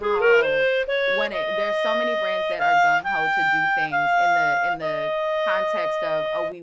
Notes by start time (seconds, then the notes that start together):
0.01 G#4
0.21 A#4
0.42 C5
0.87 C#5
1.31 D#5
2.58 F5
3.03 G5
3.90 F5
4.80 D#5